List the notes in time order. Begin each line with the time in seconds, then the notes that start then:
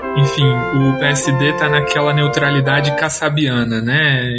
0.00 C4 E4 G4 C5
0.21 A#3
0.38 A3 F4 A4 F5
0.61 F3
0.79 C4 C5 G5
0.99 E4
1.22 F3 F4 A5
1.62 A3
1.81 F5
2.23 A#3 D5
2.44 C#5
2.64 E4 D5 G5
2.86 D4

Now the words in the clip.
Enfim, o PSD está naquela neutralidade caçabiana, né?